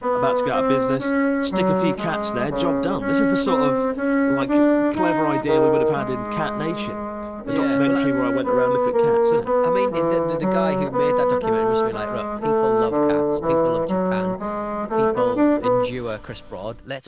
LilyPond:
\new Staff \with { instrumentName = "bassoon" } { \time 4/4 \tempo 4 = 121 b4 c'4 cis'4 fis4 | gis4 cis4 cis'4 c'4 | cis'4 d'4 dis'4 dis4 | gis2. cis'4~ |
cis'4 b4 ais4 b4 | e4 fis4 b4 a4 | gis4 a4 d4 e4 | fis4 gis4 a8 b8 d'8 b8 | }